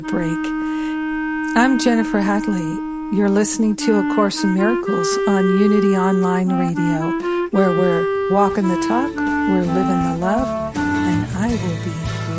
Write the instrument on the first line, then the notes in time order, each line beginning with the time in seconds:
clarinet
0.00 D#4
3.77 D4
4.33 D#4
4.56 F4
4.83 G4
6.43 C4
6.72 D4
6.98 E4
7.21 F4
7.51 G4
8.59 E4
9.12 D4
9.64 C4
10.19 A3
10.72 D4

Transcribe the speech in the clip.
break. I'm Jennifer Hadley. You're listening to A Course in Miracles on Unity Online Radio, where we're walking the talk, we're living the love, and I will be